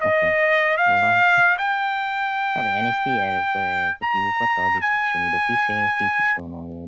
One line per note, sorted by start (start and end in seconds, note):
0.00 0.77 D#5
0.77 1.57 F5
1.58 3.98 G5
4.01 4.81 A#5
4.81 6.40 G#5